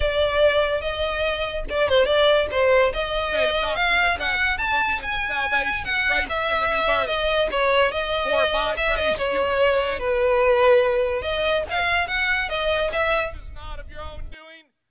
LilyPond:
\new Staff \with { instrumentName = "violin" } { \time 4/4 \tempo 4 = 144 d''2 dis''2 | d''8 c''8 d''4 c''4 dis''4~ | dis''4 f''4 fis''4 a''4 | gis''2 fis''4 e''4~ |
e''4 dis''4 cis''4 dis''4~ | dis''4 e''8 dis''8 cis''2 | b'2. dis''4 | f''4 fis''4 dis''4 e''4 | }